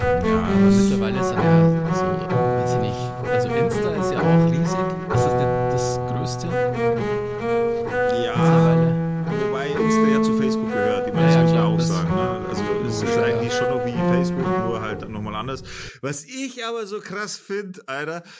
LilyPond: \new Staff \with { instrumentName = "double bass" } { \time 4/4 \tempo 4 = 129 b8 a8 g4. fis8 e4 | fis4 b,2 b8 ais8 | gis8 fis8 e4 fis4 b,4~ | b,2 b8 ais8 gis4 |
ais4 b4 e2 | gis4 a2 b4 | e2 fis4 gis4 | ais4 b4 f4 fis4 | }